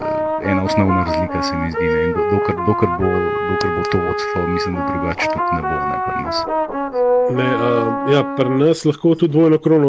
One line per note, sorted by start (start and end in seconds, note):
0.00 0.43 D#4
0.43 0.64 C#4
0.64 0.86 D#4
0.88 1.06 F4
1.06 1.28 D#4
1.28 1.71 C#4
1.73 2.14 A#4
2.14 2.57 G#4
2.57 3.00 F4
3.01 4.73 G#4
4.73 5.16 C#4
5.20 5.37 D#4
5.37 5.59 F4
5.62 6.25 F#4
6.25 6.46 E4
6.47 6.69 D#4
6.71 6.91 C#4
6.91 7.33 B3
7.33 8.63 C#4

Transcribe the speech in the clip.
ena osnovna razlika, se mi zdi. Dokler, dokler, bo, dokler bo to vodstvo, mislim, da drugače tudi ne bo, ne pa nas. Ne, uh, ja, pri nas lahko tudi dvojno krono